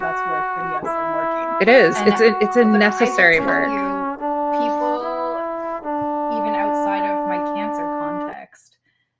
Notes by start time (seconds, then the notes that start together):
0.00 F#4
0.84 E4
1.66 F#4
3.36 C#4
4.19 D4
5.00 E4
5.83 D4